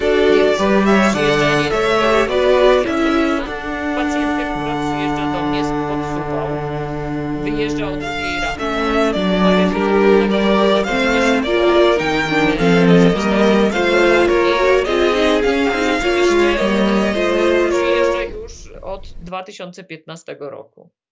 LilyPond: <<
  \new Staff \with { instrumentName = "violin" } { \time 4/4 \tempo 4 = 105 d''4. e''8 fis''4 e''4 | d''4 e''4 fis''2~ | fis''1~ | fis''2 f''4 e''4 |
d''4 ais'4 d''4 f''4 | d''4 g''4 f''8 dis''4. | f''4 cis''4 dis''4 f''4~ | f''4 dis''2 cis''4 | }
  \new Staff \with { instrumentName = "violin" } { \time 4/4 a'4 b'8 cis''8 d''4 cis''4 | b'4 a'2.~ | a'1~ | a'1~ |
a'4 g'4 ais'4 c''4 | ais'2 a'4 ais'4 | c''4 ais'4 gis'2 | cis''2 c''4 ais'4 | }
  \new Staff \with { instrumentName = "viola" } { \time 4/4 fis'4 g'4 a'4. g'8 | fis'4 e'4 d'2~ | d'1~ | d'2. cis'4 |
d'2 g'4 c'4 | f'4 dis'8 d'8 c'4 ais4 | f'4. fis'8 f'8 dis'8 cis'8 dis'8 | f'4 ais4 f'2 | }
  \new Staff \with { instrumentName = "cello" } { \time 4/4 d'4 g4 d4 a4 | b4 cis'4 d'2 | d1~ | d2. a4 |
fis4 g2 a4 | ais4 dis4 f4 g4 | a4 ais4 c'4 cis'8 c'8 | ais8 gis8 g4 a4 ais4 | }
>>